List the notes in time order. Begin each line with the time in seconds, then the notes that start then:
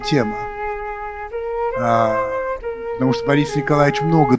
0.00 G#4
1.31 A#4
1.71 C5
2.62 A#4
3.48 G#4